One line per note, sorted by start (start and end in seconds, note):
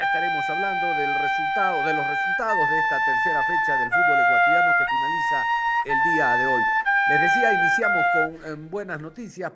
0.00 2.44 G5
2.47 3.91 A5
3.91 4.87 F5
4.87 5.85 A#5
5.88 6.84 A5
6.84 7.82 G5
7.82 8.30 F5